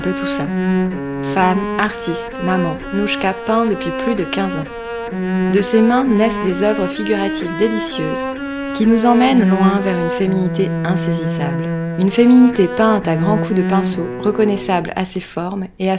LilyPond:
\new Staff \with { instrumentName = "cello" } { \time 4/4 \tempo 4 = 129 cis'4 fis4 cis4 gis4 | ais4 c'4 cis'4 ais4 | c'4 cis'4 ais4 fis4 | b4 gis4 cis'4 dis'4 |
e'4 c'4 cis'4 a4 | fis4 b4 e2~ | e2 ais4 b4 | e4 fis4 b,2 | }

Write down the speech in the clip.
peu tout ça. Femme, artiste, maman, Nouchka peint depuis plus de 15 ans. De ses mains naissent des œuvres figuratives délicieuses qui nous emmènent loin vers une féminité insaisissable. Une féminité peinte à grands coups de pinceau, reconnaissable à ses formes et à